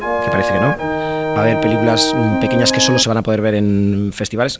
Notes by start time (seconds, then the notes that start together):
0.00 A#3 F4 D5 G#5
0.77 D#3 D#4 A#4 G5
1.51 D#4
2.30 C4 C5
2.68 G#5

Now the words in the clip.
que parece que no. Va a haber películas mm, pequeñas que solo se van a poder ver en festivales,